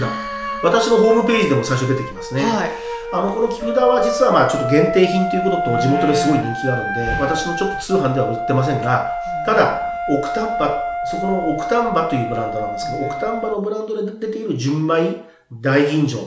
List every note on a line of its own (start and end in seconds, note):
0.01 0.70 C#5
0.70 2.13 C5
2.14 3.57 A#4
3.59 4.29 D5
4.29 5.00 E5
5.00 6.41 F5
6.41 7.84 G5
7.88 13.56 F5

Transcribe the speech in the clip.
木札。は私のホームページでも最初出てきますね。いあの、この木札は実はまあちょっと限定品ということと地元ですごい人気があるんで、私のちょっと通販では売ってませんが、ただ、オクタンバ、そこのオクタンバというブランドなんですけど、オクタンバのブランドで出ている純米大吟醸。